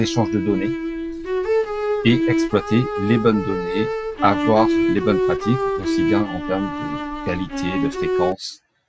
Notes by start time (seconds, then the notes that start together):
0.00 E4
1.25 F#4
1.44 A4
1.65 G#4
2.09 E4
2.50 G#4
3.32 A4
4.17 D4
4.54 E4
4.97 F#4
5.40 G4
5.84 E4
6.23 D4
7.49 C#4
7.93 F#4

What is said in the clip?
échanges de données et exploiter les bonnes données, avoir les bonnes pratiques, aussi bien en termes de qualité, de fréquence,